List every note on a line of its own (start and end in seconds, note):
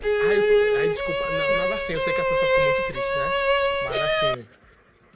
0.02 0.96 G#4
0.96 1.92 C#5
1.95 2.91 C5
2.94 3.90 C#5
3.92 4.34 D#5